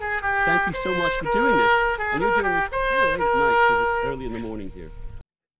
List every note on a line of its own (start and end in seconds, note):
0.00 0.22 G#4
0.22 0.71 G4
0.73 1.23 C5
1.24 1.98 A#4
1.98 2.20 G#4
2.20 2.42 A#4
2.42 2.67 G4
2.71 3.18 C5
3.18 4.17 A#4